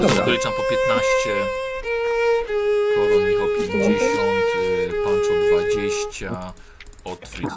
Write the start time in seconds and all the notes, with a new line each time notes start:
0.00 C5
1.83 A#4
2.47 G#4
3.67 A#4
4.89 G#4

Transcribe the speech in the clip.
dobra. doliczam po 15. Koron, Michał 50, y, Pancho 20, Otfrid